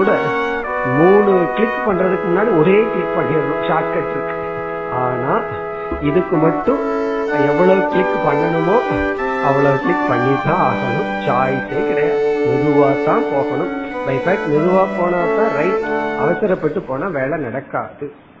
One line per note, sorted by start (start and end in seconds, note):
0.00 0.65 A#3
0.00 0.64 C#4
0.00 0.66 C#5
0.00 0.63 F#5
0.63 1.91 B3
0.63 1.91 F#4
0.63 6.64 B4
0.63 1.26 D5
1.29 1.87 D#5
1.87 6.03 E3
1.87 6.02 G#4
1.87 7.24 E5
6.02 6.31 E4
6.02 6.33 G4
6.31 6.63 D4
6.31 6.65 F#4
6.64 7.28 C#4
6.64 7.28 E4
6.64 7.89 A4
7.26 8.54 D4
7.26 7.90 D4
7.26 7.89 F#5
7.89 8.53 B3
7.89 8.21 G4
7.89 9.17 G5
8.22 8.53 A4
8.53 8.84 E4
8.53 9.80 G4
8.53 9.16 B4
8.84 9.16 D4
9.17 9.80 C4
9.17 9.80 E5
9.17 10.11 A5
9.80 10.43 D4
9.80 10.44 F#4
9.80 10.44 D5
10.11 11.68 G5
10.43 11.69 G3
10.43 15.18 D4
10.43 11.70 B4
11.68 12.33 D3
11.68 13.90 A4
11.68 14.52 F#5
12.33 13.57 D4
13.57 13.89 C#4
13.90 14.21 B3
13.90 15.16 B4
14.21 14.52 A3
14.52 15.15 G3
14.52 15.81 E5
15.16 15.80 A3
15.16 15.79 C#4
15.16 16.42 A4
15.79 16.43 D3
15.79 16.42 A3
15.79 16.44 F#5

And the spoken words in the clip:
கூட மூணு கிளிக் பண்றதுக்கு முன்னாடி ஒரே கிளிக் பண்ணிடணும். ஷார்ட்கட் இருக்கு. ஆனா இதுக்கு மட்டும் எவ்வளவு கிளிக் பண்ணணுமோ அவ்வளவு கிளிக் பண்ணி தான் ஆகணும் சாய்ஸே கிடையாது. மெதுவா தான் போகணும். பை ஃபேக்ட் மெதுவா போனா தான் ரைட் அவசரப்பட்டு போனா வேலை நடக்காது.